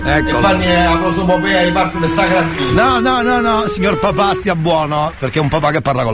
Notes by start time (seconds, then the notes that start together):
0.00 D#4
0.62 E4
1.25 D#4
1.91 E4
2.53 F#4
3.15 G#4
3.77 A4
4.09 F#4